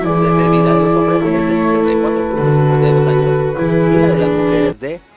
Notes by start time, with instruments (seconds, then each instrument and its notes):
0.00 double bass E3, viola E4, horn G#4, flute D5
1.21 double bass A3, horn A4, flute C#5
1.83 flute B4
2.38 double bass D3, viola F#4
3.56 double bass E3, viola E4, horn G#4
4.18 viola D4